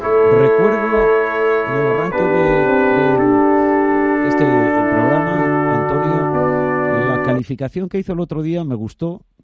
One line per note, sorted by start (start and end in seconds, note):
0.00 2.12 A3
0.00 2.11 E4
0.00 2.12 A4
0.00 2.11 C#5
2.11 2.64 B3
2.11 7.38 D4
2.11 4.21 G4
2.11 3.16 B4
2.65 3.18 C4
3.18 5.26 D4
3.18 6.34 A4
4.21 4.73 F#4
4.75 5.27 E4
5.26 6.32 D3
5.26 7.39 F#4
6.32 7.38 B3
6.32 7.39 D5